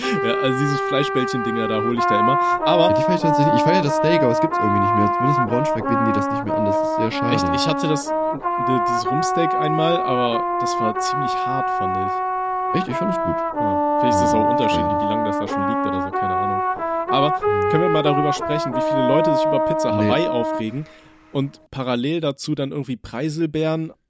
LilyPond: \new Staff \with { instrumentName = "trombone" } { \time 4/4 \tempo 4 = 93 g'2. f'4 | dis'4 d'4 dis'4 f'4~ | f'8 dis'8 cis'4 dis'4 cis'4~ | cis'8 dis'8 f'4 fis'2 |
f'4 fis'2. | e'4 d'2. | cis'4 fis'4 e'8 fis'8 gis'4 | fis'8 e'8 dis'2. | }